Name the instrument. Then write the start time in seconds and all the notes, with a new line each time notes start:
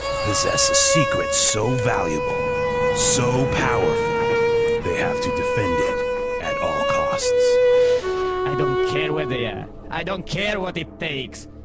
violin
0.00 C#5
1.64 B4
3.61 A#4
4.82 B4
6.43 C#5
7.21 B4
8.01 F#4